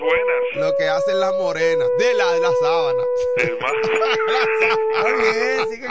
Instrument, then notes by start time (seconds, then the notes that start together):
horn
0.00 B4
0.53 C#5
1.58 B4
3.67 A4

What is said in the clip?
buenas. lo que hacen las morenas, de la, de la sábana. Hermano, Está bien, siguen